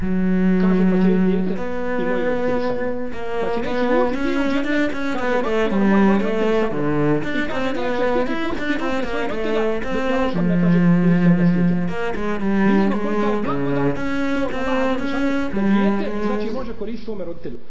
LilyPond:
\new Staff \with { instrumentName = "cello" } { \time 4/4 \tempo 4 = 116 fis2. b4~ | b2 ais4 b4 | cis'4 d'8 cis'8 b8 a8 g4 | a4 d4 d'8 c'8 b4 |
e'8 d'8 c'8 ais8 a4 c'4 | f2. ais8 gis8 | g4 gis4 cis4 cis'4 | c'4 cis'4 g4 gis4 | }